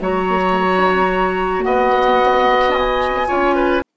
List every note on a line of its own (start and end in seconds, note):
0.00 1.64 F#3
0.00 3.27 F#4
0.00 1.64 C#5
0.00 1.62 A#5
1.62 3.28 B3
1.62 3.27 D#5
1.62 2.71 F#5
2.73 3.82 G#5
3.27 3.82 C#4
3.27 3.82 F4
3.27 3.55 C#5
3.55 3.82 B4